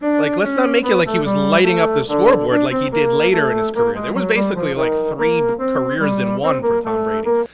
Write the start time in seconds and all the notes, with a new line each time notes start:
0.01 D4
0.41 C#4
0.82 B3
1.06 A3
1.24 G3
1.63 A3
2.08 D3
2.49 D4
2.70 C4
2.91 A#3
3.31 A3
3.74 A#3
3.94 G#3
4.14 F#3
4.34 G3
4.54 F3
4.74 D#3
5.17 A#3
5.57 C4
5.98 G3
6.43 C4
6.61 A#3
6.84 A3
7.24 A#3